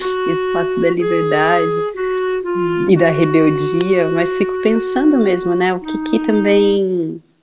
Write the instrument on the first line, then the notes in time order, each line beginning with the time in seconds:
clarinet
0.00 F#4
0.98 G#4
1.94 F#4
2.42 F4
2.93 F#4
5.81 D#4